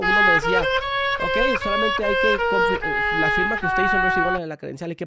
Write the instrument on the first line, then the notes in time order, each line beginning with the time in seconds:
oboe
0.01 G#4
0.42 A#4
0.61 C5
0.80 C#5
1.18 C5
1.60 C#5
2.02 C5
2.38 A#4
2.81 G#4
3.61 F#4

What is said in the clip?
Uno me decía, Ok, solamente hay que... La firma que usted hizo no es igual a la de la credencial, hay que